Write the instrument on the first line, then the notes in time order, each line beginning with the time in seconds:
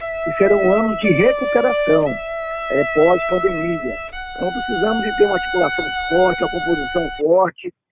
violin
0.00 E5
1.03 D5
2.05 E5
4.11 F#5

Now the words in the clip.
e serão anos de recuperação é, pós-pandemia. Então precisamos de ter uma articulação forte, uma composição forte,